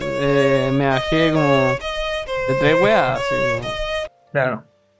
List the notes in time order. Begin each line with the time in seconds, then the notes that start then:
0.00 C#5
0.90 D#5
1.34 C#5
1.80 D#5
2.26 C5
3.15 C#5
3.62 D#5